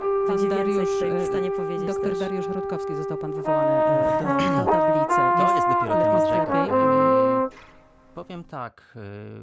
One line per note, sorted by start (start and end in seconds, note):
0.00 3.44 G4
3.44 4.23 D#4
4.23 4.64 C#4
4.69 5.09 D#4
5.09 5.88 F4
5.88 6.48 D#4
6.48 6.68 C#4
6.69 7.50 C4